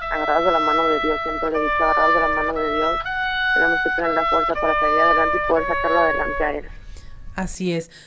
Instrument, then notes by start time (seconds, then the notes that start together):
oboe
0.00 E5
1.53 D5
2.55 E5
3.04 F#5
4.02 E5
4.54 D5
5.54 C#5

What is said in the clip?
Agarrados de la mano de Dios, siempre le he dicho, agarrados de la mano de Dios, tenemos que tener la fuerza para salir adelante y poder sacarlo adelante a él. Así es.